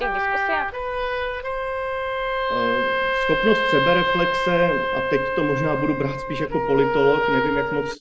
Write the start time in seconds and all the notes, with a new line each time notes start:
0.00 G4
0.72 B4
1.43 C5
6.50 A#4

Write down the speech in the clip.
tých diskusiách? Eh, schopnost sebereflexe, a teď to možná budu brát spíš jako politolog, nevím, jak moc